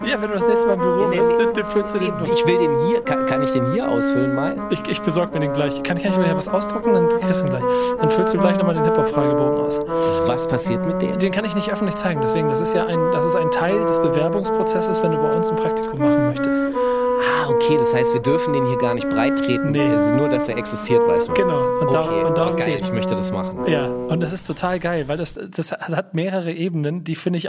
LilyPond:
\new Staff \with { instrumentName = "bassoon" } { \time 4/4 \tempo 4 = 79 gis8 ais8 b8 ais8 gis4 ais4 | c'4 cis'4 gis4 cis4 | fis8 gis8 ais8 fis8 b8 a8 g8 a8 | d4 e4 fis4 gis4 |
a4 b4 e4 a4~ | a4 d'8 cis'8 b4 ais4 | b4 cis'4 d'4 gis8 ais8 | b4 e4 fis4 b,4 | }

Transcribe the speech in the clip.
Ja, ja, wenn du das nächste Mal im Büro Nee, bist, nee, dann füllst du den... Ich will den hier, kann, kann ich den hier ausfüllen mal? Ich, ich besorge mir den gleich. Kann ich, kann ich mir was ausdrucken? Dann kriegst du ihn gleich. Dann füllst du gleich nochmal den Hip-Hop-Fragebogen aus. Was passiert mit dem? Den kann ich nicht öffentlich zeigen. Deswegen, das ist ja ein, das ist ein Teil des Bewerbungsprozesses, wenn du bei uns ein Praktikum machen möchtest. Ah, okay, das heißt, wir dürfen den hier gar nicht breit treten. Nee. Also nur, dass er existiert, weiß man. Genau, jetzt. und da- okay. und darum oh, geil, geht's. ich möchte das machen. Ja, und das ist total geil, weil das, das hat mehrere Ebenen, die finde ich